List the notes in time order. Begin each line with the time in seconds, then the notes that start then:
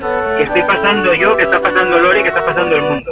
0.00 B3 A4 C#5 F#5
0.23 A3
0.46 B3 D4 D5 G5
0.70 C#4 E4 A4
0.90 D4 F#4 F#5
1.15 B3 G4 B4 E5
1.40 C#4
1.61 D4 F#4 F#5
1.86 E4
2.06 C#4 F#4 E5
2.30 F#4 A#4
2.53 B3 B4 D5